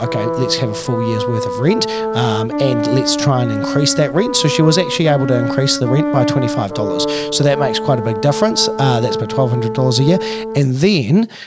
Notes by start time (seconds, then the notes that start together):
0.00 E3
0.83 B3
1.66 A3
2.48 D4
3.31 C#4
4.15 B3
5.02 C#4
5.83 D4
6.68 D3
7.49 A3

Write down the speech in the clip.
Okay, let's have a full year's worth of rent, um, and let's try and increase that rent. So she was actually able to increase the rent by twenty five dollars. So that makes quite a big difference. Uh, that's about twelve hundred dollars a year. And then